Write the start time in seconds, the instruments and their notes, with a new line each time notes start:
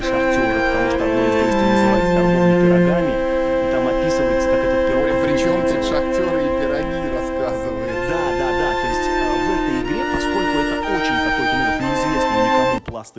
0.00 cello C4, viola E4, violin C5 G5
0.52 cello A#3
0.99 cello A3, violin A5
1.49 cello G3
1.97 cello F3, viola F4
2.95 cello C4, viola E4, violin G5
7.86 cello F4, viola F4, violin A5
8.87 cello D#4
9.82 cello D4, violin A#4 A#5
10.82 cello D#4, viola D#4, violin G5
11.80 cello C4, violin C5 A5